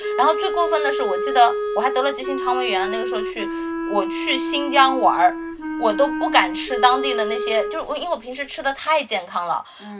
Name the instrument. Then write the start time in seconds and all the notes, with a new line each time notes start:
clarinet
0.00 G#4
2.21 F#4
3.34 E4
5.58 D#4
6.66 G#4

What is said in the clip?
然后最过分的是，我记得我还得了急性肠胃炎，那个时候去我去新疆玩儿。我都不敢吃当地的那些，就是我因为我平时吃的太健康了，嗯。